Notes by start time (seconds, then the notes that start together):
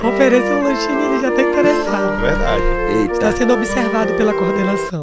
0.00 G3 G4 A#4 E5
0.31 F4 D5
0.61 A3 E4 A4 C5
0.92 G4
1.22 A#3 D4 F4 D5
1.53 A3 C5
1.85 G3 G4 A#4
2.14 A#4
2.44 F3 F4 C5
2.76 A4
3.07 A#3 A#4 D5
3.38 A3
3.66 G3 G4
3.98 F3
4.30 E3 C5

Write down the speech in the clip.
Oferecer um lanchinho ele já está interessado. É verdade. Eita. Está sendo observado pela coordenação.